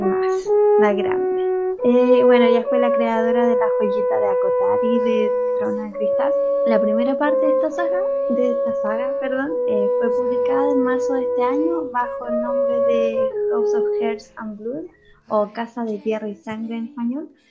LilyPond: \new Staff \with { instrumentName = "horn" } { \time 4/4 \tempo 4 = 135 fis'4 gis'4 fis'2 | b'2 cis''4 b'4~ | b'1~ | b'4~ b'16 cis''2~ cis''8.~ |
cis''16 c''4 cis''2~ cis''8.~ | cis''4~ cis''16 b'2~ b'8.~ | b'2. cis''8 dis''8 | cis''4. c''8 gis'2 | }